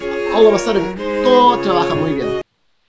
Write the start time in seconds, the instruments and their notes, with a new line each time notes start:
0.00 cello C#4, viola F4, violin G#4 C#5
0.24 cello C4
0.46 cello A#3, violin A#4
0.77 cello F#3
0.96 cello G#3, viola D#4, violin G#4 C5
1.44 cello C#3, viola F4, violin C#5
2.17 viola F#4, violin D#5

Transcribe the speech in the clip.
algo va a estar en, todo trabaja muy bien.